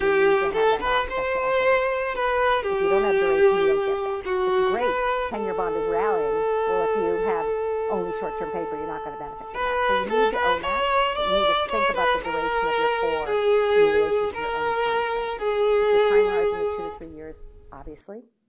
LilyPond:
\new Staff \with { instrumentName = "violin" } { \time 4/4 \tempo 4 = 113 g'4 a'8 b'8 c''2 | b'4 g'2. | fis'4 b'4 a'2~ | a'1~ |
a'2 b'4 a'8 b'8 | cis''4 d''4 cis''8 b'8 ais'4~ | ais'4 gis'2 ais'4~ | ais'4 gis'2. | }